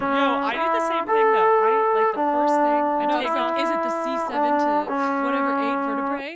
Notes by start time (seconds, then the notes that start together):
0.00 C#4
0.53 E4
1.07 A4
2.15 D4
3.23 E4
4.31 D4
4.88 C#4